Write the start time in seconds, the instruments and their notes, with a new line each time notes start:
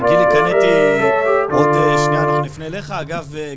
0.00 tuba A#3, trombone F4, horn D5, trumpet D5
0.28 tuba A3
0.50 tuba G3, trombone A#4, trumpet E5
0.99 tuba A3, trombone A4, horn C#5
1.25 trombone G4
1.48 tuba D3, trombone F4, horn A4, trumpet D5